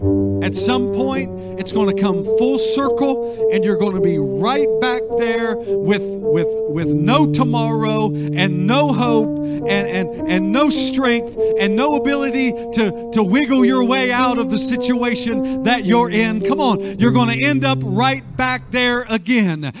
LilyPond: \new Staff \with { instrumentName = "tuba" } { \time 4/4 \tempo 4 = 106 g,4 g4 fis4 g4 | a4 ais4 a4 g4 | a4 ais4 g4 a4 | d1 |
d'4 ais4 dis'4 c'8 ais8 | a4 ais2. | g4 c'4 b4 c'4 | f4 g4 c2 | }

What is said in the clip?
At some point, it's going to come full circle, and you're going to be right back there with, with, with no tomorrow and no hope and, and, and no strength and no ability to, to wiggle your way out of the situation that you're in. Come on, you're going to end up right back there again.